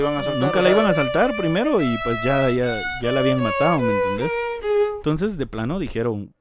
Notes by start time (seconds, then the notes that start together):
0.00 D5
1.78 E5
2.62 F#5
3.03 D5
3.38 C#5
3.78 B4
4.19 A#4
4.61 G#4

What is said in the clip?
iban a soltar. nunca la sea, iban a saltar primero y pues ya, ya, ya la habían matado, ¿me entendés? Entonces, de plano dijeron,